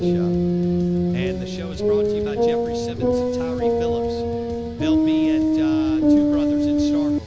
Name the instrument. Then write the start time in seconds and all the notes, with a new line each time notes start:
tuba
0.00 F3
1.18 F#3
1.78 G#3
2.36 A#3
3.01 B3
3.59 A#3
4.79 D#4
6.01 D4